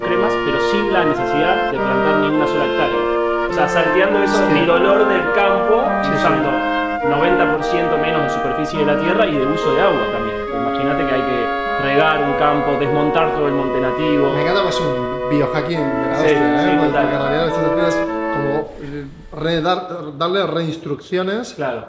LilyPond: <<
  \new Staff \with { instrumentName = "flute" } { \time 4/4 \tempo 4 = 103 d''4. dis''8 f''4 dis''4 | c''4 d''4 c''4 ais'4 | c''4 d''4 dis''4 f''4~ | f''4 dis''2.~ |
dis''2 f''2~ | f''2 fis''4 dis''4~ | dis''2. e''4 | fis''4 e''4 d''4 cis''4 | }
  \new Staff \with { instrumentName = "oboe" } { \time 4/4 ais'2 c''4 ais'4 | c''4. ais'8 a'4 g'4 | f'2 g'4 c''4 | ais'8 f'8 g'2 ais'4 |
c''2 cis''2~ | cis''2. b'4~ | b'2. a'4~ | a'4 b'4 a'8 gis'8 a'4 | }
  \new Staff \with { instrumentName = "clarinet" } { \time 4/4 f'2. g'4 | f'2~ f'8 dis'8 d'4 | c'4 ais4. dis'4. | d'4 ais2 dis'4 |
gis'1~ | gis'2 fis'2~ | fis'2. e'4 | d'4. b8 e'2 | }
  \new Staff \with { instrumentName = "bassoon" } { \time 4/4 ais,4 ais4 a4 g4 | a4 ais4 f4 g4 | a4 ais4 g4 gis4 | ais4 dis2 g4 |
gis8 ais8 gis4 cis'2 | gis4 b4 ais4 b4~ | b2. cis'4 | d'4 gis4 e4 a4 | }
>>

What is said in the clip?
cremas, pero sin la necesidad de plantar ni una sola hectárea. O sea, salteando eso, Es que- mi dolor del campo, Sí, usando 90% menos de superficie de la tierra y de uso de agua también. Pues imagínate que hay que regar un campo, desmontar todo el monte nativo. Me encanta, pues es un biohacking de la Sí, hostia, ¿eh? sí, Porque- total. porque en realidad lo que estás haciendo es como eh, re- dar- darle reinstrucciones Claro.